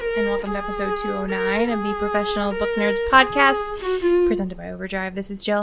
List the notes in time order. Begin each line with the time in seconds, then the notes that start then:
0.00 A#4
0.46 G#4
1.29 A#4
1.69 G#4
2.51 A#4
3.18 G#4
3.81 F#4
4.01 F4